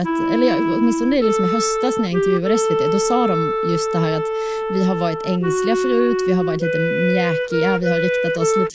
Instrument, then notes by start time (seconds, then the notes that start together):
clarinet
0.03 E4
1.18 A4
2.11 G4
2.42 A4
5.41 F#4
6.59 B4
7.50 A#4
7.81 B4
8.38 A4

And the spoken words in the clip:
att, eller åtminstone liksom i höstas när jag intervjuade SVT, då sa de just det här att vi har varit ängsliga förut, vi har varit lite mjäkiga, vi har riktat oss lite